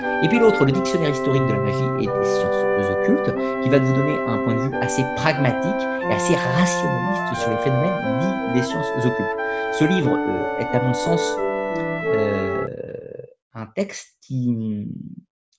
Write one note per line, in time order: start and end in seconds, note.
0.00 0.67 B3
0.00 0.69 D4
0.00 5.34 G4
0.00 0.34 G5
0.34 0.68 F5
0.69 1.36 C4
0.69 2.02 C4
0.69 2.05 E5
1.37 2.03 C3
2.02 3.33 G3
2.02 3.36 B3
2.02 3.36 D5
3.33 4.67 C4
3.33 4.71 C4
3.33 4.69 E5
4.71 5.36 B3
4.71 5.34 D4
4.71 6.00 G5
5.34 6.02 C4
5.34 6.01 E4
5.34 7.03 C5
6.00 7.35 F3
6.00 8.02 F4
6.00 7.33 A5
7.03 7.18 D5
7.18 7.35 E5
7.33 8.03 A#3
7.33 8.03 D5
7.33 8.67 G5
8.02 8.69 C4
8.02 10.02 E4
8.02 8.37 C5
8.39 8.70 A#4
8.69 10.02 C#4
8.69 10.70 A4
8.69 9.35 A5
9.37 10.03 G5
10.02 10.35 D4
10.02 12.03 D4
10.02 11.36 F#5
10.37 10.69 C#4
10.69 11.02 B3
10.69 12.01 B4
11.05 11.37 A3
11.36 11.70 G3
11.36 12.67 E5
11.70 12.01 E3
12.01 12.67 A3
12.01 12.67 C#4
12.01 12.34 A4
12.35 12.67 G4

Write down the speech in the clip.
Et puis l'autre, le dictionnaire historique de la magie et des sciences occultes, qui va vous donner un point de vue assez pragmatique et assez rationaliste sur les phénomènes dits des sciences occultes. Ce livre est, à mon sens, un texte qui,